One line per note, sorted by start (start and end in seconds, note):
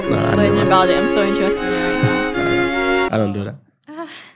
0.00 0.81 C#3
0.00 1.55 F4
0.00 2.73 G#4
0.00 1.54 C#5
0.81 1.56 C#4
1.55 2.33 C4
1.55 2.32 D#4
1.55 2.33 F#5
2.33 3.08 C#4
2.33 2.71 F4
2.33 3.08 F5
2.72 3.08 F#4
2.72 3.08 A#4